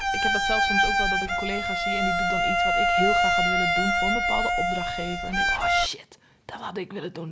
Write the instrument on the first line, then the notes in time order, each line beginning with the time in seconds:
violin
0.00 G5
1.28 F5
5.32 G5
5.60 F5